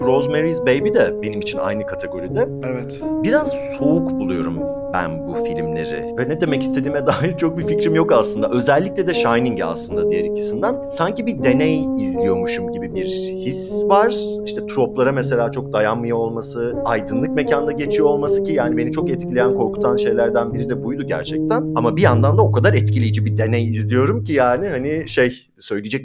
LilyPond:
\new Staff \with { instrumentName = "tuba" } { \time 4/4 \tempo 4 = 79 b4 gis4 cis'4 cis4 | dis'8 cis'8 c'4 cis'4 ais4~ | ais8 c'8 cis'4 gis4 cis'4 | ais4 gis4 cis'4 c'4 |
ais4 fis4 gis2 | cis2 cis'8 c'8 ais8 gis8 | g8 dis8 f8 g8 gis4 cis4 | dis4 gis,2. | }